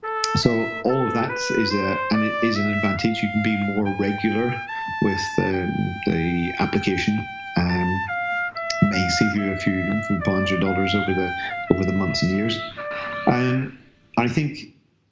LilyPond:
\new Staff \with { instrumentName = "trumpet" } { \time 4/4 \tempo 4 = 141 a'4 e''4 a'4 b'4 | c''4 d''4 e''4 f''4~ | f''4 g''2 a''4~ | a''4 g''2.~ |
g''2 a''4 f''4 | e''4 f''4 e''2 | d''4 f''4 g''4 f''8 e''8~ | e''2 d''2 | }